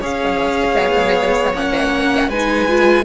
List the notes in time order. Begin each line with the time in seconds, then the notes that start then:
0.00 C#4 G#4 C#5 F5
0.78 B3
1.53 A#3 C#4 F#5
2.28 G#3 D#4 B4 G#5
2.68 F4